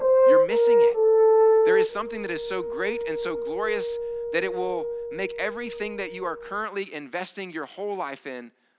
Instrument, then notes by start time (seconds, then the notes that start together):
horn
0.00 C5
0.48 A#4
0.94 A4
1.89 A#4